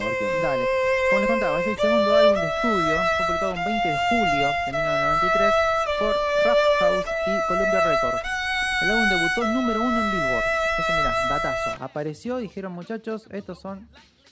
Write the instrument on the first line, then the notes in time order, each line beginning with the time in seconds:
violin
0.00 C5
1.78 D5
2.35 E5
3.55 F5
4.72 E5
5.86 D5
7.06 E5
8.24 F#5
9.41 E5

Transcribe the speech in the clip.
a ver qué onda. Dale. Como les contaba, es el segundo álbum de estudio. Fue publicado un 20 de julio de 1993 por Rough House y Columbia Records. El álbum debutó número uno en Billboard. Eso, mira, datazo. Apareció, dijeron muchachos, estos son.